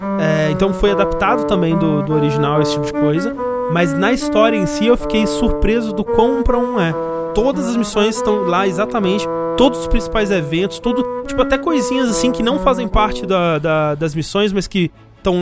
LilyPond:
\new Staff \with { instrumentName = "bassoon" } { \time 4/4 \tempo 4 = 144 g4 fis4 e4 d4 | g4 a4 d4 d'8 cis'8 | b4 cis'4 d'2 | d2~ d8 ais4 b8~ |
b8 e4. fis8 gis8 a8 b8~ | b8 b,4 e2~ e8~ | e2 b4 cis'4 | b4 e4 fis4 b,4 | }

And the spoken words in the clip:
É, então foi adaptado também do, do original, esse tipo de coisa. Mas na história em si eu fiquei surpreso do quão pra um é. Todas as missões estão lá exatamente. Todos os principais eventos, tudo. Tipo, até coisinhas assim que não fazem parte da, da das missões, mas que estão